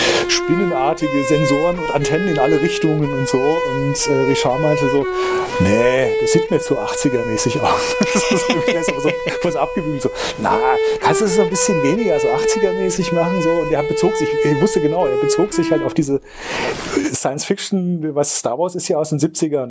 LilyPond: \new Staff \with { instrumentName = "violin" } { \time 4/4 \tempo 4 = 120 f'2 c''4. ais'8 | gis'2 b'2 | ais'4 b'4 fis'4 b'4 | a'4 b'2.~ |
b'1~ | b'4 a'4 g'8 a'8 b'4 | a'2 b'4. a'8~ | a'2 gis'4 e'4 | }